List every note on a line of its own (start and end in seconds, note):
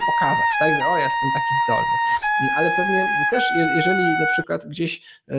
0.00 0.52 A#5
0.52 0.80 G#5
0.80 2.19 A#5
2.21 3.32 G#5
3.33 4.44 F#5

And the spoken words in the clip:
pokazać, tak, że o, ja jestem taki zdolny. Ale pewnie też, jeżeli na przykład gdzieś